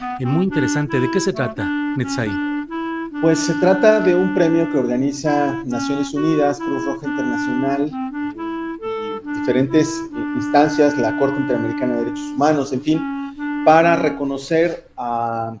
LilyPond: \new Staff \with { instrumentName = "clarinet" } { \time 4/4 \tempo 4 = 135 b8 c'8 d'4 e'4 a8 d'8~ | d'8 cis'8 d'4 e'4 d'4~ | d'2.~ d'8. e'16~ | e'8. cis'4 fis'4 e'4 d'16~ |
d'4.~ d'16 c'8 d'8 e'4 a'16~ | a'8. d'4 e'4 d'4~ d'16~ | d'1~ | d'4 cis'4 d'4 cis'4 | }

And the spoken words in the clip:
eh, muy interesante. ¿De qué se trata, Netzai? Pues se trata de un premio que organiza Naciones Unidas, Cruz Roja Internacional eh, y diferentes instancias, la Corte Interamericana de Derechos Humanos, en fin, para reconocer